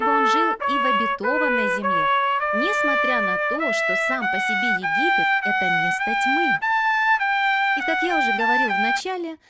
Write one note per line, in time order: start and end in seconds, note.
0.00 0.59 A4
0.60 1.20 C#5
1.23 1.81 B4
1.81 2.39 C#5
2.39 3.59 D5
3.59 4.19 E5
4.20 4.80 F#5
4.82 5.41 G5
5.42 5.99 F#5
5.99 6.59 G5
6.61 7.19 A5
7.19 7.79 G5
7.79 8.09 F#5
8.09 8.39 G5
8.39 8.69 A5
8.69 8.99 G5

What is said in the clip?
бы он жил и в обетованной земле, несмотря на то, что сам по себе Египет– это место тьмы. И, как я уже говорил в начале,